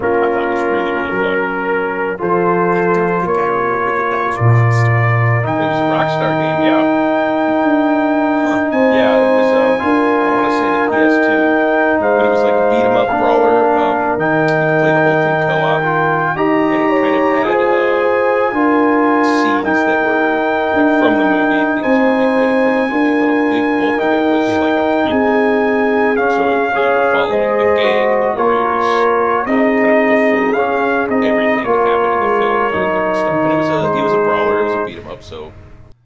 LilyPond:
<<
  \new Staff \with { instrumentName = "trumpet" } { \time 4/4 \tempo 4 = 55 ais'2 c''4 cis''4 | d''4 g''2. | gis''2 g''4 f''4~ | f''4 g''2 ais''4 |
gis''2 g''2 | gis''2 g''4 gis''4 | f''4 dis''4 cis''4 dis''4 | f''8 dis''8 cis''2 c''4 | }
  \new Staff \with { instrumentName = "horn" } { \time 4/4 f'4 ais'4 a'4 ais'4~ | ais'1 | c''4 ais'2 c''4 | ais'2. dis''8 cis''8 |
c''4 ais'2. | c''4 ais'2 gis'4~ | gis'8 cis''8 c''4 ais'4 gis'4~ | gis'4 ais'2 gis'4 | }
  \new Staff \with { instrumentName = "trombone" } { \time 4/4 cis'2 f'2~ | f'4 dis'2.~ | dis'4 f'4 dis'2 | d'4 dis'4. f'8 g'4 |
gis'4 f'4 dis'2~ | dis'4 f'4 dis'2 | cis'8 gis'4 fis'8 f'4 dis'4 | cis'8 dis'8 f'4 dis'2 | }
  \new Staff \with { instrumentName = "tuba" } { \time 4/4 ais4 fis4 f4 ais4 | ais,4 dis4 dis'4 d'4 | c'4 d'4 dis'4 gis4 | ais4 dis2 dis'4 |
f'4 d'4 dis'4 d'4 | c'4 d'4 dis'4 c'4 | cis'4 gis4 ais4 c'4 | cis'8 c'8 ais8 gis8 fis8 dis8 gis4 | }
>>